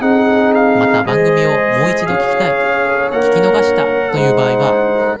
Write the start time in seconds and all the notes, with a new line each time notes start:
0.00 C4 D#4 G#4 F#5
0.54 F5
1.04 G#3 G#4 C5 D#5
2.06 C#4 C#5 F5
3.11 A#3 A#4 F#5
4.13 G#3 D#4 C5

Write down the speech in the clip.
また番組をもう一度聞きたい聞き逃したという場合は